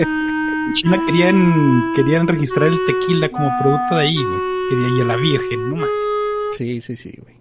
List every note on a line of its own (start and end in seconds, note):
0.00 0.81 D#4
0.83 2.47 E4
2.47 3.29 F#4
3.30 4.12 B3
4.13 5.75 F#4
5.75 6.58 G#4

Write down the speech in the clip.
en China querían, querían registrar el tequila como producto de ahí, güey. Quería ir a la virgen, no mames. sí, sí, sí, güey.